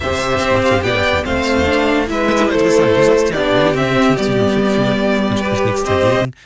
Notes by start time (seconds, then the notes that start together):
0.00 C3 G4 C5 E5
0.39 C4
0.62 F5
0.82 B3 D5 G5
1.22 A3 C4 C5 F5
1.65 D4
2.07 G#3 E4 B4 E5
2.49 A3 A4 C5
3.32 B3 D4 G4 D5
3.73 C4 E5
4.16 G3 B3 D5
5.39 G4 B4
5.84 C4 C5 D#5